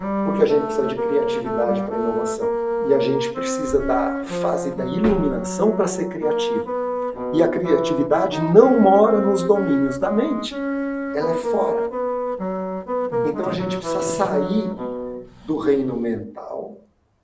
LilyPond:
\new Staff \with { instrumentName = "bassoon" } { \time 4/4 \tempo 4 = 126 g4 a4 ais4 a8 g8 | a4 ais2 c'4 | cis'4 f4 fis2~ | fis4 ais4 b4 b,4 |
e4 e'8 dis'8 cis'4 c'4 | cis'4 gis4 cis'4. b8 | ais4 b4 fis4 b8 ais8 | gis8 fis8 e4 fis4 b,4 | }